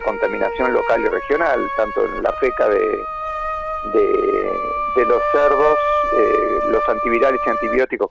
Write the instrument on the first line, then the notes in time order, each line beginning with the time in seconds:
flute
0.00 A#4
1.11 C#5
2.23 D#5
4.44 D5